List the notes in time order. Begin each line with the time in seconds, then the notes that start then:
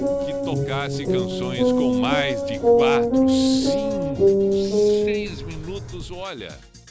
0.00 C#4
0.51 C#3
1.06 F#3
1.57 B3
2.08 C#4
2.63 A#3
3.10 C4
3.64 C#4
4.18 G3
4.70 G#3